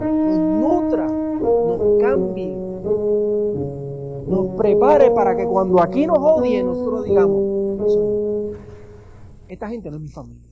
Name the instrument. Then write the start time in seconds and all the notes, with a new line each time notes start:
tuba
0.00 D#4
1.43 A#3
1.78 G#3
2.13 F#3
2.84 G#3
3.54 C#3
4.29 F#3
4.63 G#3
4.97 A#3
5.68 F#3
6.35 B3
7.07 G3
7.78 G#3